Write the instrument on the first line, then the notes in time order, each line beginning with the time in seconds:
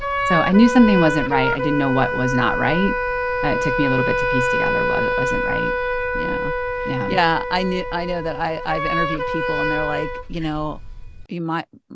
oboe
0.00 C#5
0.52 B4
1.30 A#4
1.58 B4
8.68 C#5
9.18 B4